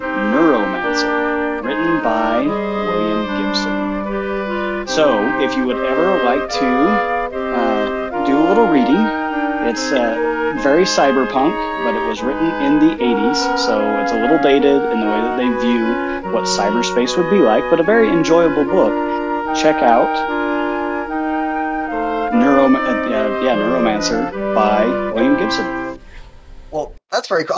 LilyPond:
<<
  \new Staff \with { instrumentName = "flute" } { \time 4/4 \tempo 4 = 74 c''4 d''4 c''8 d''8 dis''4 | d''2 c''4 dis''4 | f''4 dis''4 f''4 g''4 | gis''2 ais''4 gis''4 |
fis''4 f''4 fis''4 gis''4 | ais''4 gis''2 ais''4 | g''4 gis''4 g''4 f''4 | dis''4 d''8 dis''16 f''16 d''4 c''4 | }
  \new Staff \with { instrumentName = "oboe" } { \time 4/4 g'2 gis'8 ais'8 c''4~ | c''4 b'4 g'4 c''4 | d''4 c''4 ais'2 | gis'8 ais'8 c''4 cis''4 b'4 |
ais'4 gis'4 ais'4 b'4 | ais'4 dis''4 cis''8 b'8 ais'4~ | ais'2. c''8 d''8~ | d''8 c''4 b'16 a'16 b'4 g'4 | }
  \new Staff \with { instrumentName = "clarinet" } { \time 4/4 dis'4 d'4 dis'4 gis'4 | d'4 g'8 f'8 dis'4 g'4 | gis'4 g'4 f'4 dis'4~ | dis'4. gis'4 g'8 dis'4 |
cis'2~ cis'8 fis'4 f'8 | fis'2 f'2 | dis'4 f'4 dis'4. d'8 | dis'8 g'8 gis'8 d'8 g'8 f'8 e'4 | }
  \new Staff \with { instrumentName = "bassoon" } { \time 4/4 c'4 ais4 gis4 g8 f8 | g2 c4 c'4 | b4 c'4 d'4 dis'8 d'8 | c'8 ais8 gis4 dis'4 gis4 |
ais8 b4 cis'8 ais8 dis'8 b8 cis'8 | fis4 b4 cis'4 d'4 | dis'4 d'4 dis'4 a8 b8 | c'4 f4 g4 c4 | }
>>